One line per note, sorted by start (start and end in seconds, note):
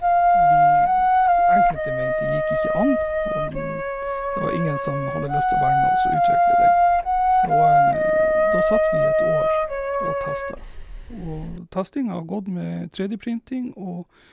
0.00 0.86 F5
0.86 1.27 F#5
1.27 1.71 F5
1.74 3.51 D#5
3.53 5.27 C#5
5.27 6.14 F#5
6.14 7.02 F5
7.03 7.47 F#5
7.48 7.92 F5
7.92 9.68 D#5
9.68 10.56 C#5